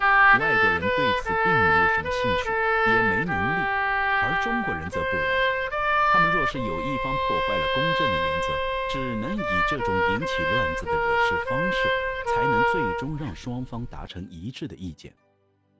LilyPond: \new Staff \with { instrumentName = "oboe" } { \time 4/4 \tempo 4 = 147 g'4 a'4 b'4 a'4~ | a'4 b'4 a'2 | g'1 | c''2 d''2 |
c''1~ | c''2. d''4 | ais'4 c''4. ais'4. | c''2 ais'2 | }